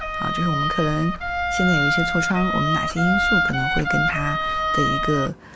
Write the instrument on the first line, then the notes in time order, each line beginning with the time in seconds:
oboe
0.00 D#5
1.20 F5
2.33 D#5
2.95 F5
3.52 F#5
3.84 F5
4.12 D#5